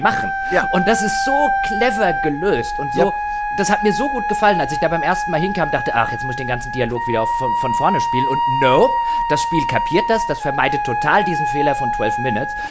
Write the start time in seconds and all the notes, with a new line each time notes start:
0.00 G5
2.29 G#5
6.94 A#5
10.38 G#5